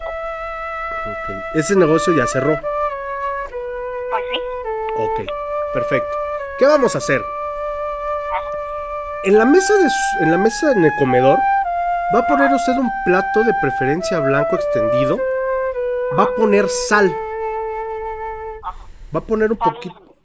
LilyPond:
\new Staff \with { instrumentName = "flute" } { \time 4/4 \tempo 4 = 103 e''2. d''4 | e''8 d''8 cis''4 b'2 | a'4 d''2 cis''4 | d''1 |
g''2 gis''4 g''4 | f''2 g''2 | e''4 d''4 c''4 b'4~ | b'4 a'2. | }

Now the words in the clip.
todo. Ok, ese negocio ya cerró. Pues sí, Ok, perfecto. ¿Qué vamos a hacer? En la mesa de su- en la mesa en el comedor va a poner usted un plato de preferencia blanco extendido. Va a poner sal. Va a poner un poquito